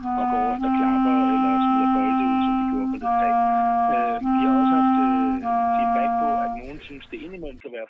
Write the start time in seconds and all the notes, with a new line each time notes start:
0.00 B3
0.57 C4
3.01 A#3
4.20 C4
5.40 A#3